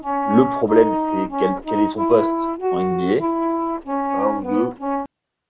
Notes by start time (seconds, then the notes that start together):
0.00 C#4
0.65 D#4
1.27 C#4
1.63 D#4
1.94 E4
2.57 F#4
3.16 E4
3.82 C#4
4.41 B3
4.77 C#4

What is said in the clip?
Le problème, c'est quel, quel, est son poste en NBA Un ou deux.